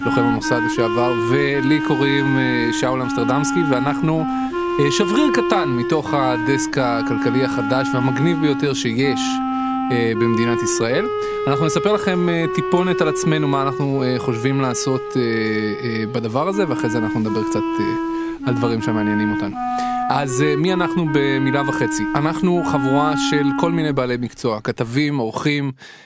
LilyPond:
\new Staff \with { instrumentName = "clarinet" } { \time 4/4 \tempo 4 = 80 cis'8 dis'8 f'4 dis'2 | cis'4. c'8 f'2 | dis'4 cis'2. | c'4. f'4 gis'4.~ |
gis'8 fis'2 gis'4.~ | gis'2 dis'4 e'4~ | e'8 cis'8 dis'4 b4 fis'8 e'8 | dis'2 cis'2 | }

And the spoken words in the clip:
לוחם המוסד לשעבר, ולי קוראים אה, שאול אמסטרדמסקי, ואנחנו שבריר קטן מתוך הדסק הכלכלי החדש והמגניב ביותר שיש. אה, במדינת ישראל. אנחנו נספר לכם אה, טיפונת על עצמנו מה אנחנו אה, חושבים לעשות בדבר הזה ואחרי זה אנחנו נדבר קצת על דברים שמעניינים אותנו. אז מי אנחנו במילה וחצי? אנחנו חבורה של כל מיני בעלי מקצוע, כתבים, עורכים,